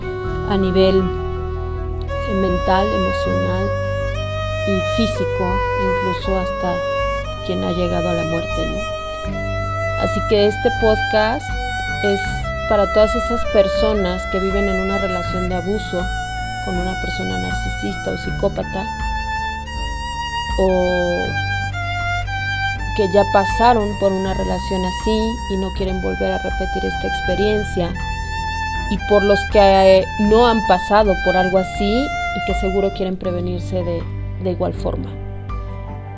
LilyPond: \new Staff \with { instrumentName = "violin" } { \time 4/4 \tempo 4 = 58 fis'2 cis''2 | dis''4 b'4 cis''4 dis''4~ | dis''4 e''4 g''4 fis''4 | e''4 d''8 e''4. fis''4~ |
fis''2 a''4 ais''4 | g''4 f''8 g''8 a''4 ais''4~ | ais''4 g''2 a''4 | g''8 a''16 ais''16 a''4 g''8 f''4. | }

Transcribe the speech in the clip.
a nivel eh, mental emocional y físico incluso hasta quien ha llegado a la muerte no así que este podcast es para todas esas personas que viven en una relación de abuso con una persona narcisista o psicópata o que ya pasaron por una relación así y no quieren volver a repetir esta experiencia y por los que eh, no han pasado por algo así y que seguro quieren prevenirse de, igual forma.